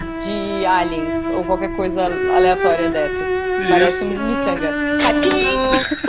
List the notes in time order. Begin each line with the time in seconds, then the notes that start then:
0.00 E4
2.09 F#4
2.51 G4
2.73 E4
2.92 F#4
4.16 C#4
4.58 D4
5.41 C4